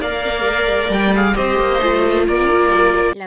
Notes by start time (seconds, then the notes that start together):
0.00 A#3 A#4 D5 F5
0.89 G3 G5
1.15 G#4 F5
1.35 C4 G4 C5 D#5
1.59 A#3
1.82 A3 F4
2.27 A#3 A#4 D5